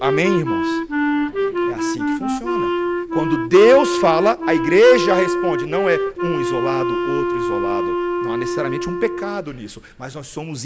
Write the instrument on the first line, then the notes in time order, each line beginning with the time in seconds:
clarinet
0.00 G4
0.21 F4
0.42 E4
0.87 D4
1.32 G4
1.52 F4
1.74 E4
1.96 D4
2.18 C4
2.43 F4
3.07 E4
3.49 F4
4.37 E4
4.81 F4
5.68 G4
6.16 F4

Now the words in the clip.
Amém, irmãos? Amém. É assim que funciona. Quando Deus fala, a igreja responde. Não é um isolado, outro isolado. Não há necessariamente um pecado nisso, mas nós somos